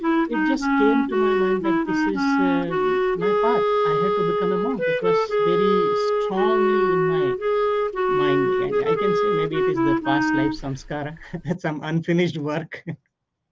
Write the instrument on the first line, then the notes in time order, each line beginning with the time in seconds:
clarinet
0.00 E4
0.29 D#4
0.58 C#4
1.08 F#4
1.60 E4
1.84 D#4
2.12 C#4
2.67 F#4
3.18 G#4
4.78 B4
5.01 A4
5.28 G#4
6.33 F#4
7.38 G#4
7.93 F#4
8.69 G#4
8.84 A4
8.95 G#4
9.51 F#4
9.73 E4
10.01 D#4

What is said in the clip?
it just came to my mind that this is um, my path. I had to become a monk. It was very strongly in my mind, and I can say maybe it is the past life samskara, some unfinished work.